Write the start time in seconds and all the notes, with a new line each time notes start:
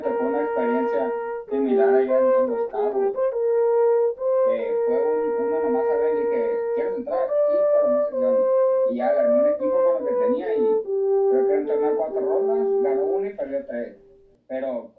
0.01 A#4
1.48 G#4
1.67 G4
2.07 C5
2.48 A#4
2.73 G#4
2.92 G4
3.14 C5
3.32 A#4
4.17 C5
4.58 A#4
7.09 C5
7.28 D5
8.11 C5
8.98 D5
9.59 C5
9.99 B4
10.42 A4
10.84 G4
11.64 A4
12.10 G4